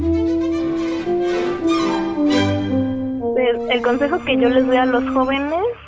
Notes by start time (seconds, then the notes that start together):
0.00 E4
1.04 F4
1.61 E4
2.14 D4
2.69 C4
3.19 A#3
4.28 C4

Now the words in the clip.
El consejo que yo les doy a los jóvenes